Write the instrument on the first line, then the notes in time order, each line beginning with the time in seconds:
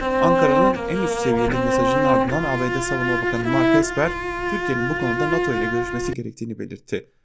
cello
0.00 C4
0.74 A#3
1.52 C4
2.30 F4
3.44 E4
3.82 F4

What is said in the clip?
Ankara'nın en üst seviyeli mesajının ardından ABD Savunma Bakanı Mark Esper, Türkiye'nin bu konuda NATO ile görüşmesi gerektiğini belirtti.